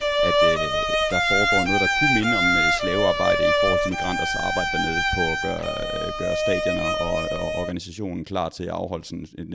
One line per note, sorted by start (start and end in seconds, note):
0.01 0.56 D5
0.56 1.11 D#5
1.11 1.65 F5
1.65 2.21 G5
2.23 2.79 F5
2.79 3.91 D5
3.91 5.59 G5
5.63 7.71 D#5